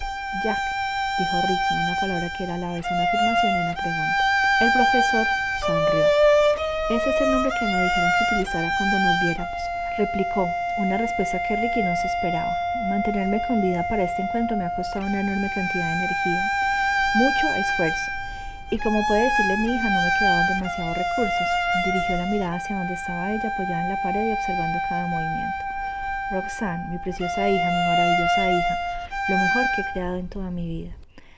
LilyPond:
\new Staff \with { instrumentName = "violin" } { \time 4/4 \tempo 4 = 64 g''2. f''4 | g''2 d''4 dis''4 | f''4 g''4 f''2~ | f''1 |
g''1 | gis''4 g''4 f''2 | g''1~ | g''4 f''2 g''4 | }